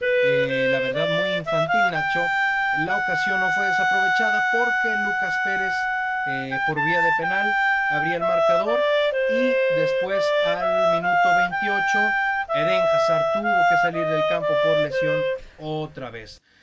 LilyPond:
\new Staff \with { instrumentName = "clarinet" } { \time 4/4 \tempo 4 = 125 b'4 c''4 d''4 e''8 f''8 | g''2 fis''2~ | fis''1~ | fis''4. g''8 a''4 g''4~ |
g''4 e''4 d''4 c''4~ | c''4 d''4 e''4 f''4 | g''2 e''2 | f''4 dis''4 d''4 c''4 | }